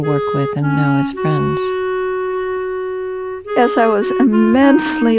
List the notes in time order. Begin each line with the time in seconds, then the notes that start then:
0.00 G#4
0.58 C#4
1.13 F#4
3.44 G#4
3.97 F#4
4.29 F4
4.58 D#4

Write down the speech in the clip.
work with and know as friends. Yes, I was immensely